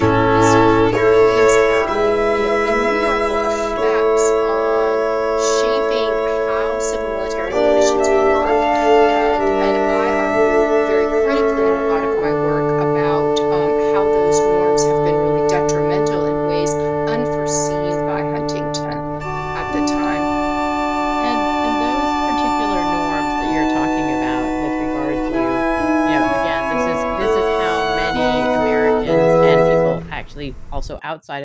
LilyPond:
<<
  \new Staff \with { instrumentName = "violin" } { \time 4/4 \tempo 4 = 64 a'4 cis''4 e''2 | cis''1 | d''8 e''8 f''4 e''2~ | e''4 fis''2.~ |
fis''1~ | fis''8 a''2.~ a''8~ | a''2. gis''4~ | gis''4 fis''2 e''4 | }
  \new Staff \with { instrumentName = "viola" } { \time 4/4 e'4 a'4 b'2 | a'1 | g'4 a'4 ais'4 a'4~ | a'1~ |
a'1~ | a'8 d''2.~ d''8~ | d''4 b'2. | cis''2 b'8 a'8 gis'4 | }
  \new Staff \with { instrumentName = "trombone" } { \time 4/4 cis'4 e'2.~ | e'1 | d'1 | cis'4 d'2.~ |
d'1~ | d'8 fis'2.~ fis'8~ | fis'2. e'4~ | e'2 dis'4 b4 | }
  \new Staff \with { instrumentName = "tuba" } { \time 4/4 a,4 a4 gis2 | a1 | ais4 a4 g4 a4~ | a4 d2.~ |
d1~ | d4 d'2.~ | d'4 dis'2 e'8 dis'8 | cis'8 b8 a4 b4 e4 | }
>>